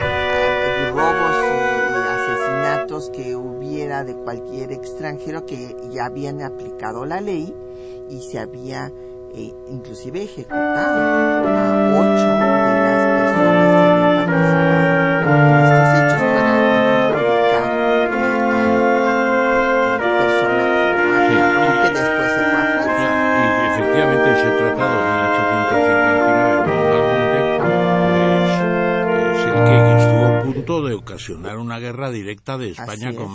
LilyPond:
<<
  \new Staff \with { instrumentName = "clarinet" } { \time 4/4 \tempo 4 = 63 d''4 fis''4. e''8 dis''4~ | dis''1~ | dis''2. fis''4 | e''2 d''4 g''4 |
f''4 dis''4 d''8 dis''8 f''4~ | f''4 d''8 dis''8 f''4 g''4 | gis''4 g''4 f''2 | dis''4 d''4 c''8 ais'4. | }
  \new Staff \with { instrumentName = "trumpet" } { \time 4/4 b'4 cis''8 b'8 cis''4 b'4~ | b'1~ | b'1~ | b'4 a'2 ais'4~ |
ais'8 a'4. f'2 | c''4 ais'2. | c''4 g'4 c''4 ais'8 f'8 | g'4 f'2. | }
  \new Staff \with { instrumentName = "horn" } { \time 4/4 fis'1~ | fis'1~ | fis'2. d'4~ | d'4 cis'4 d'4 cis'4 |
d'4 c'4 ais4 c'4~ | c'4 f'2 dis'4~ | dis'2. d'4 | ais2 a4 d'4 | }
  \new Staff \with { instrumentName = "double bass" } { \time 4/4 b4 ais2 b4~ | b1~ | b2.~ b8 a8 | g2 f4 e4 |
d4 a4 ais4 a4~ | a4 ais8 c'8 d'4 dis'8 d'8 | c'4 ais4 gis4 ais4 | dis4 f2 ais,4 | }
>>